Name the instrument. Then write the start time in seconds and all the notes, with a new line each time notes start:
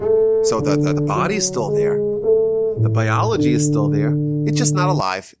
tuba
0.00 A3
0.58 D3
1.14 F#3
1.65 G#3
2.22 A3
2.76 A2
3.34 D3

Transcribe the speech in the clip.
So the, the, the body is still there. The biology is still there. It's just not alive.